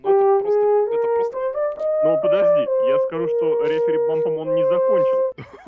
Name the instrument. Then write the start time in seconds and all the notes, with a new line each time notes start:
horn
0.04 G4
0.43 G#4
0.86 A#4
1.32 C5
1.53 D5
1.77 D#5
2.22 D5
2.65 C5
3.13 A#4
4.44 C5